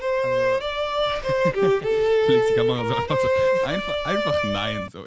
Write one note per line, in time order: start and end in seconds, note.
0.00 0.60 C5
0.60 1.22 D5
1.22 1.53 C5
1.54 1.83 G4
1.83 2.75 A4
2.77 3.08 A#4
3.08 3.68 C5
3.68 4.88 D5